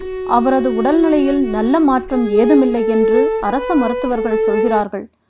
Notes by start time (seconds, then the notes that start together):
0.00 F#4
2.09 G#4
2.76 A4
3.43 B4
4.13 A4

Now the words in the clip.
அவரது உடல்நிலையில் நல்ல மாற்றம் ஏதுமில்லை என்று அரச மருத்துவர்கள் சொல்கிறார்கள்.